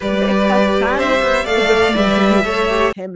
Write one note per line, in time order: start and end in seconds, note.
0.00 0.96 G3
0.00 1.46 G4
0.00 0.97 B4
0.00 0.99 D5
0.96 1.20 C4
0.96 1.44 C5
0.96 1.46 E5
1.21 1.45 B3
1.44 1.94 A3
1.44 1.94 A4
1.44 2.41 D5
1.44 1.95 F5
1.94 2.44 G3
1.94 2.43 B4
1.94 2.93 E5
2.44 2.93 A3
2.44 2.68 A4
2.44 2.93 C#5
2.69 2.93 G4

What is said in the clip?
בקטן ובחיוביות. הם